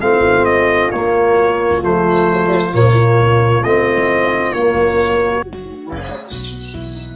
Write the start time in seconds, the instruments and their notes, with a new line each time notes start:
0.00 tuba A3, trombone C4, horn F4, trumpet F5
0.44 trumpet D#5
0.91 tuba A#3, trombone A#3, trumpet C#5
1.81 tuba F3, trombone A3, trumpet C5
2.71 tuba A#2, trombone A#3, trumpet C#5
3.63 tuba A3, trombone C4, trumpet D#5
4.52 tuba A#3, trombone A#3, trumpet C#5